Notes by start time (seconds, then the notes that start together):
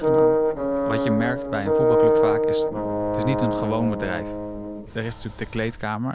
0.00 D#3
0.55 C#3
1.64 D#3
2.70 G#2